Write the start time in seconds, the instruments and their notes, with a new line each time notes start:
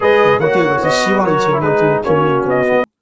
0.00 tuba G#3, trombone G#4, horn B4, trumpet D#5
0.39 tuba A#3, trombone F#4, horn C#5, trumpet F#5
0.81 tuba B3, trumpet D#5
1.04 horn B4
1.21 tuba F#3, horn A#4, trumpet C#5
1.52 trombone E4
1.61 tuba G#3, trombone D#4, horn G#4, trumpet B4
2.03 tuba A#3, trombone C#4, horn F#4, trumpet C#5
2.45 tuba B3, trumpet D#5
2.65 trombone B3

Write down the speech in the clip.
然后第二个是希望以前没有这么拼命工作，